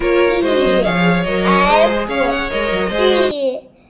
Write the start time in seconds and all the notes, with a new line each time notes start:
0.00 A#3 F4 A#4 C#5
0.41 G#3 F#4 C5 D#5
0.65 F#3
0.82 F3 G#4 C#5 F5
1.23 F#3 A#4 D#5
1.65 G#3 G#4 C5
2.07 C#4 C#5 F5
2.29 F#5
2.50 G#3 A#4 D#5
2.71 F#3
2.89 G#3 G#4 C5
3.11 F#4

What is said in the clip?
E F G